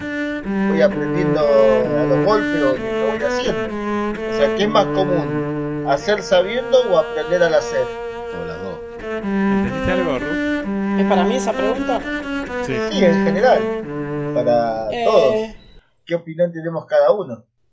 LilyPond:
\new Staff \with { instrumentName = "cello" } { \time 4/4 \tempo 4 = 130 d'4 g4 d4 a4 | d4 d'4 a4 b8 a8 | gis4 a4 d2~ | d4 ais2.~ |
ais2.~ ais8 a8 | g4 c'4 d'4 g4~ | g4 c'8 cis'8 d'8 cis'8 b8 a8 | g4 a4 d2 | }